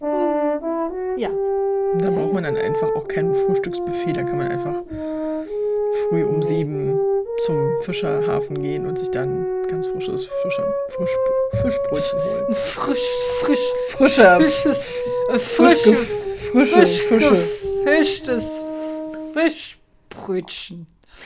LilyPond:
\new Staff \with { instrumentName = "horn" } { \time 4/4 \tempo 4 = 99 d'4 e'8 fis'8 g'2 | a'4 g'4 f'2 | dis'4 gis'2 g'4 | ais'4 gis'4 fis'2~ |
fis'4 cis''4 c''4 cis''4~ | cis''4 b'2 cis''4~ | cis''8 b'4 ais'4 gis'16 g'16 gis'4~ | gis'4 g'4 dis'2 | }